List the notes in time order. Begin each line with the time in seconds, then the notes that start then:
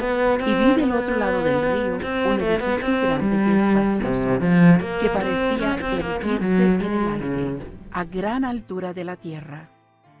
0.00 B3
0.39 C4
0.79 B3
2.02 C4
2.39 A3
2.59 B3
2.81 C4
3.20 G3
4.02 C3
4.40 F3
4.80 A#3
5.21 C4
5.59 C#4
5.81 C4
6.00 A#3
6.22 G#3
6.40 F#3
6.81 G#3
7.19 C#3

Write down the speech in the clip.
y vi del otro lado del río un edificio grande y espacioso, que parecía erguirse en el aire, a gran altura de la tierra,